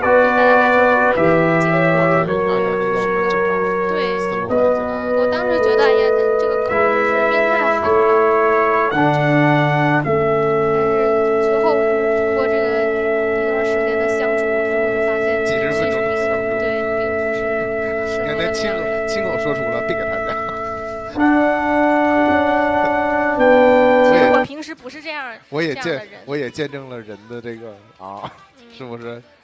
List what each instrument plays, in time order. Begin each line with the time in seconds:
0.00 tuba B3, trombone F#4, horn B4, trumpet D5
1.16 tuba E3, trombone G4, trumpet E5
1.70 horn C#5
2.25 tuba F#3, trombone F#4, horn A#4, trumpet C#5
4.48 tuba B3, horn B4, trumpet D#5
5.57 tuba A3
6.68 tuba G#3, trombone E4, trumpet E5
7.80 tuba A3, horn A4, trumpet C#5
8.90 tuba D3, trombone D4, trumpet F#5
10.03 tuba A3, trombone C#4, trumpet E5
21.14 tuba D4, trombone D4, trumpet F#5
22.28 tuba C#4
23.37 tuba B3, horn B4, trumpet G5